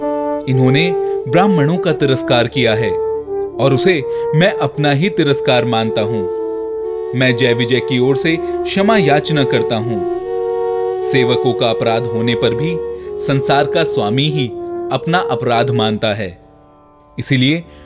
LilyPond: \new Staff \with { instrumentName = "horn" } { \time 4/4 \tempo 4 = 120 d'4 g'4. a'4 g'16 fis'16 | e'4 a'4. g'8 f'4 | ais'4 a'8 gis'8 a'2~ | a'2~ a'8 ais'4 a'8 |
g'8 f'4 g'4 a'4 f'8~ | f'8 ais'4. a'4 ais'4~ | ais'2 gis'2~ | gis'8 fis'8 f'4 ais'4 gis'4 | }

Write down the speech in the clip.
इन्होंने ब्राह्मणों का तिरस्कार किया है और उसे मैं अपना ही तिरस्कार मानता हूँ। मैं जय विजय की ओर से क्षमा याचना करता हूँ। सेवकों का अपराध होने पर भी संसार का स्वामी ही अपना अपराध मानता है। इसीलिए